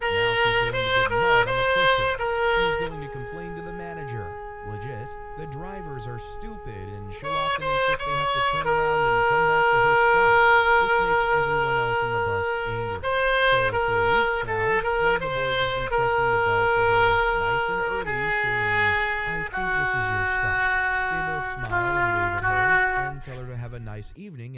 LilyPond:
\new Staff \with { instrumentName = "oboe" } { \time 4/4 \tempo 4 = 83 ais'4 c''8 ais'8 c''4 ais'4 | gis'1~ | gis'2 cis''8 c''8 cis''4 | ais'1~ |
ais'2 c''4 ais'4 | a'8 ais'8 c''4 ais'2~ | ais'4 gis'2 fis'4~ | fis'2 f'4 fis'4 | }